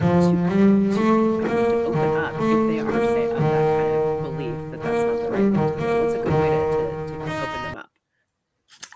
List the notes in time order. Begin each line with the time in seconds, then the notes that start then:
0.00 F3
0.48 G3
0.95 A3
1.47 A#3
1.94 D#3
2.38 A3
2.92 A#3
3.38 D#3
4.83 A#3
5.34 G3
5.55 D#3
5.78 A#3
6.29 D#3
7.26 D#4